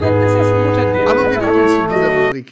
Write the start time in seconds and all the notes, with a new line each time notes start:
0.00 G#2 B3 D#4 G#4
0.93 G#3 B4
1.38 A3 E4 C#5
1.89 F#3 F#4 D#5